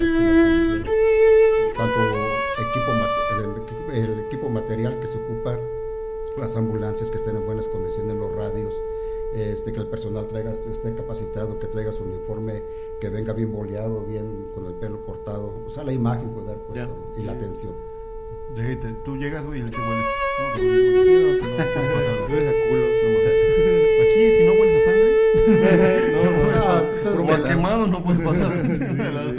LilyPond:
\new Staff \with { instrumentName = "viola" } { \time 4/4 \tempo 4 = 70 e'4 a'4 b'8 cis''8 d''4 | a'1~ | a'1~ | a'1~ |
a'1~ | a'2. cis''4 | fis'4 b'4 a'2~ | a'1 | }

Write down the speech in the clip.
óptimas condiciones. Tanto equipo, mate- el, equipo- el equipo material que se ocupa, las ambulancias que estén en buenas condiciones, los radios, este, que el personal traiga, esté capacitado, que traiga su uniforme, que venga bien boleado, bien con el pelo cortado, o sea, la imagen cuidar pues todo, y la atención. Y te- tú llegas, güey, y él te huele. No, cabrón, no te bañas. Sí, no, tú no. Puedes pasar, güey. Tú eres a culo. No mames. Aquí, si no hueles a sangre, no, no, puedes no, pasar. tú estás Porque bueno. quemado no puedes pasar.